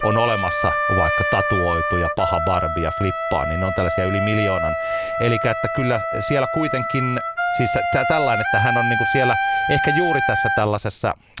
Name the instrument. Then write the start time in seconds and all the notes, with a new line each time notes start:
trumpet
0.00 D5
2.18 E5
7.36 F5
8.44 G5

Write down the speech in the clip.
on olemassa, vaikka tatuoitu ja paha Barbie ja flippaa, niin ne on tällaisia yli miljoonan. Eli että kyllä siellä kuitenkin, siis tällainen, että hän on niinku siellä ehkä juuri tässä tällaisessa,